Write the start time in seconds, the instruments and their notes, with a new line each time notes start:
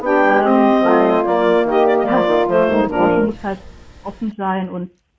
0.00 bassoon B3, saxophone D4 G4, clarinet G5
0.43 bassoon C4, saxophone C4, clarinet D#5
0.83 bassoon A3, saxophone F4
1.24 saxophone A#3, bassoon A#3, clarinet D5
1.64 bassoon D#3, saxophone G4, clarinet D#5
1.86 clarinet D5
1.99 clarinet D5 D#5
2.08 bassoon F3, saxophone F4
2.27 bassoon D#3
2.46 bassoon F3, saxophone A3, clarinet C5
2.67 bassoon D#2, saxophone D#4
2.88 bassoon A#2, saxophone F3 D4, clarinet A#4